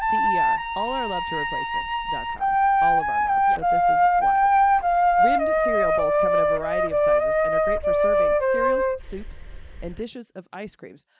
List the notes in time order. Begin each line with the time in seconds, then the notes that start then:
0.00 A5
0.57 A#5
2.39 G5
2.99 G#5
3.27 G5
3.61 F5
4.21 G5
4.81 F5
5.38 D#5
5.98 D5
6.59 D#5
6.90 D5
7.19 D#5
7.82 D5
8.40 C5